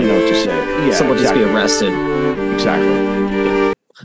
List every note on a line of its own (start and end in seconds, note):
0.00 0.45 A3
0.00 0.47 E4
0.00 0.49 A4
0.00 0.47 C5
0.45 0.68 B3
0.45 2.11 D4
0.45 1.89 G4
0.45 0.95 B4
0.71 0.94 C4
0.96 1.89 D4
0.96 2.34 A4
1.89 2.34 D3
1.89 2.37 F#4
2.11 2.34 C4
2.34 3.73 G3
2.34 3.29 A#3
2.34 3.31 D4
2.34 3.28 G4
3.29 3.73 D4
3.29 3.73 G4
3.29 3.73 A#4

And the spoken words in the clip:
You know what to say. Yeah, someone exactly. needs to be arrested. Exactly. Yeah.